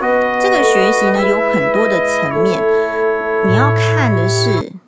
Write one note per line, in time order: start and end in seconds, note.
0.00 0.58 B3
0.00 1.15 F#4
0.00 2.31 B4
0.00 1.17 D#5
0.58 1.15 A3
1.15 2.31 G#3
1.15 4.61 E4
1.15 1.74 E5
1.74 2.30 D#5
2.30 3.47 A3
2.30 4.06 A4
2.30 4.61 C#5
3.47 4.61 A2
4.09 4.61 G4